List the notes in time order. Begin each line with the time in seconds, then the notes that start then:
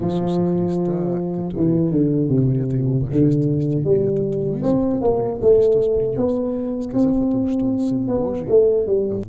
0.00 F3
1.56 E3
1.91 D3
2.28 C3
3.11 D3
3.84 G3
4.62 C4
5.01 A#3
5.41 A3
6.16 B3
6.93 C4
8.08 B3
8.49 A3
8.86 G3